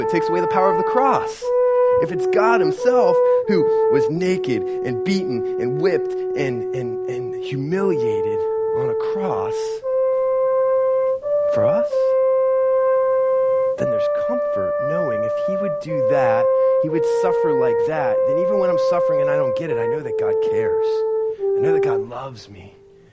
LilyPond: \new Staff \with { instrumentName = "horn" } { \time 4/4 \tempo 4 = 87 a'2 b'4 fis'4 | b'4 a'4 fis'2~ | fis'2.~ fis'16 a'8.~ | a'2~ a'16 c''4.~ c''16~ |
c''16 d''4 c''2~ c''8. | d''2. c''4~ | c''8 ais'4. c''2~ | c''8 ais'8 a'2 g'4 | }